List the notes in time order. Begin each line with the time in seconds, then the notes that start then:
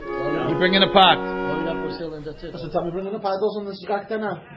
0.00 C#3 F4 G#4 C#5
0.48 B4
0.98 F#3 C#4 F#4 A#4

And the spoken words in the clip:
Why You not? bring in a pot. Why we not for sale and that's it? So tell me, bring in a pot paddles on the Sukkah Ketana.